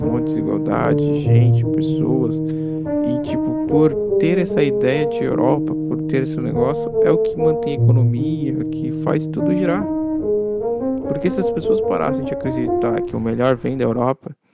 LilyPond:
\new Staff \with { instrumentName = "tuba" } { \time 4/4 \tempo 4 = 147 dis2 d4 ais,4 | dis2. d'4 | dis'4 ais8 gis8 g4 gis4 | ais4 dis2. |
ais4 a4 ais4 ais,4 | dis2. d'4 | dis'4 gis4 ais8 c'8 cis'8 c'8 | ais8 a8 ais8 c'8 cis'8 dis'8 f'4 | }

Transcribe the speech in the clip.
um monte de desigualdade, gente, pessoas. E, tipo, por ter essa ideia de Europa, por ter esse negócio, é o que mantém a economia, que faz tudo girar. Porque se as pessoas parassem de acreditar que o melhor vem da Europa,